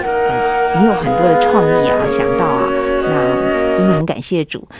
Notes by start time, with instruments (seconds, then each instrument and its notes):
0.00 cello A#3, double bass D#4, clarinet A#4, flute F#5
1.00 double bass G#3, cello B3, clarinet G#4, flute F5
1.54 flute D#5
2.00 double bass A#3, cello C#4, flute C#5
2.54 clarinet F#4
3.01 double bass B3, flute D#5
3.52 double bass A#3